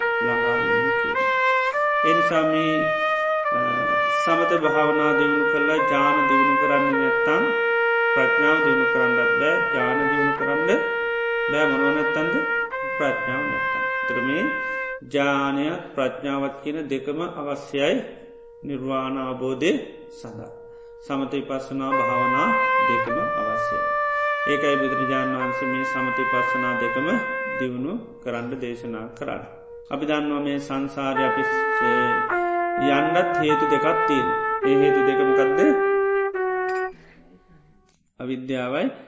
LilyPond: \new Staff \with { instrumentName = "trumpet" } { \time 4/4 \tempo 4 = 52 ais'4 c''8 d''8 dis''4 d''4 | ais'4 c''4 ais'2~ | ais'8 a'8 ais'2 c''4~ | c''4 ais'2.~ |
ais'2. c''4 | d''2 c''2 | ais'2. a'4 | f'4 a'4 g'4. fis'8 | }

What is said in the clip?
ළඟාවෙන්නේ කිය. එනිසාමී සමත භාවනා දියුණු කරලා ජාන දියුණු කරන්නේ නැත්තම් ප්‍රඥාව දියුණු කරන්නත් බෑ ජාන දියුණු කරන්න බෑ මොනෝ නැත්තන්ද ප්‍රඥාව නැත්තන්. තර මේ ජානයක් ප්‍රඥාවත් කියන දෙකම අවශ්‍යයි නිර්වාණාබෝධය සඳහා. සමතයි පස්සනා භාවනා දෙකම අවශ්‍යයි. ඒකයි බුදුරජාණන් වහන්සේ මේ සමති පස්සනා දෙකම දියුණු කරන්න දේශනා කරන්න. අපි දන්නවා මේ සංසාරය අපි යන්නත් හේතු දෙකත් තියෙනු. ඒ හේතු දෙකමකක්ද අවිද්‍යාවයි